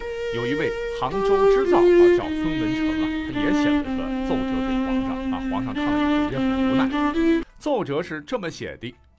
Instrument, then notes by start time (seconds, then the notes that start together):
viola
0.00 A#4
1.11 G4
1.65 F4
2.21 D#4
3.34 D4
3.84 C4
5.75 D4
6.35 C4
6.91 D4
7.13 E4